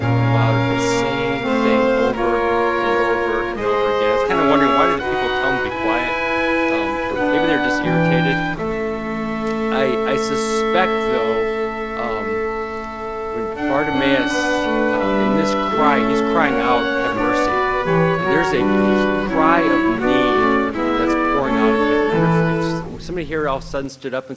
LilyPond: <<
  \new Staff \with { instrumentName = "oboe" } { \time 4/4 \tempo 4 = 84 f''2. cis''4~ | cis''4 dis''4 e''4 fis''4 | gis''2 fis''4 g''4 | e''1~ |
e''2. fis''4~ | fis''4 e''2 fis''4 | d''4 cis''4 b'4 cis''4 | d''4 e''8 d''8 cis''4 b'4 | }
  \new Staff \with { instrumentName = "violin" } { \time 4/4 ais'2 c''4 ais'4~ | ais'4 c''4 cis''4 b'4~ | b'1 | a'1~ |
a'1 | b'2 a'4 cis''4~ | cis''8 b'4 ais'8 fis'4 e'4 | fis'4 e'4 a'2 | }
  \new Staff \with { instrumentName = "saxophone" } { \time 4/4 cis'2 c'4 f'4~ | f'4 gis'2 fis'4 | e'2 d'2 | cis'1~ |
cis'2. d'4~ | d'2 cis'2 | d'8 fis'8 g'8 fis'8 d'4 cis'8 d'16 e'16 | d'8 cis'8 b4 cis'8 d'8 e'4 | }
  \new Staff \with { instrumentName = "double bass" } { \time 4/4 ais,4 ais4 a4 ais4~ | ais4 gis4 cis'4 dis'4 | e'2 b4 e4 | a1~ |
a2. d'8 cis'8 | b8 a8 g4 a4 ais4 | b4 e8 fis8 g4 fis4 | b8 a8 gis4 a4 e4 | }
>>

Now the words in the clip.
and louder, the same thing over and over and over again. I was kind of wondering why did the people tell him to be quiet? Um, maybe they're just irritated. I, I suspect, though, um, when Bartimaeus, um, in this cry, he's crying out, Have mercy. There's a, a cry of need that's pouring out of him. And I don't know if, if somebody here all of a sudden stood up and